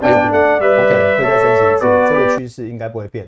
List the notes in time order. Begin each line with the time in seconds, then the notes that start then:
0.00 B3 D4 D5 G5
0.29 A3 F#5
0.59 G3 B4 E5
1.21 A3 A4 C#5
1.80 B3 F#4 B4 D5
2.13 G4